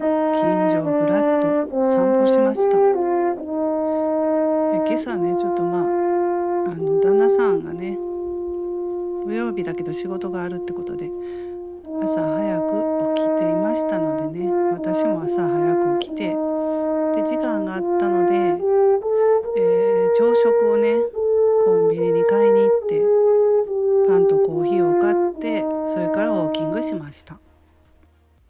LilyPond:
\new Staff \with { instrumentName = "horn" } { \time 4/4 \tempo 4 = 71 dis'4 d'4 c'4 g'8 f'8 | dis'2 f'2 | g'4 f'2.~ | f'2 dis'2~ |
dis'4 f'8 dis'8 f'4 dis'4~ | dis'4 f'4 g'8 a'8 ais'4~ | ais'4 a'4 ais'4 gis'4 | g'4 f'4 dis'2 | }